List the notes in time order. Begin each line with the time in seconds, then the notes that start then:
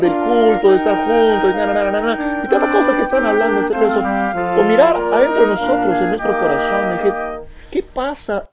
0.00 D4 F4 A#4 F5
0.61 D#4 G5
1.52 F5
1.85 G5
2.16 D4
2.46 C4 D4 D5
2.76 B3
3.08 C4 D#4 G4
3.39 A#3 D4
3.70 A3 C4 C5 F5
3.87 F4
4.02 G3 G4
4.32 F3 F4 A4
4.92 A#3 A#4 D5
5.24 D#4 D#5
5.55 A#2 D4 F5
5.90 G#4
6.17 D#3 A#3 G4 D#5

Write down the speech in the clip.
del culto, de estar juntos y na, na, na, na, na. Y tantas cosas que están hablando acerca de eso. O mirar adentro de nosotros, en nuestro corazón, y decir, ¿qué pasa